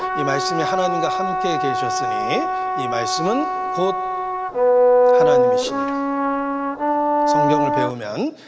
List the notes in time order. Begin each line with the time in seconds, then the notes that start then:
0.00 F#4
4.53 B3
5.67 C#4
6.78 D4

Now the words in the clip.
이 말씀이 하나님과 함께 계셨으니 이 말씀은 곧 하나님이시니라. 성경을 배우면